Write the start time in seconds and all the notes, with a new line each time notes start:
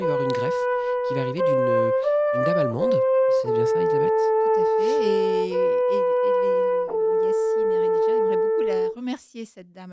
0.00 B4
1.36 C5
2.03 D5
2.78 C5
3.45 A4
5.50 B4
6.89 A4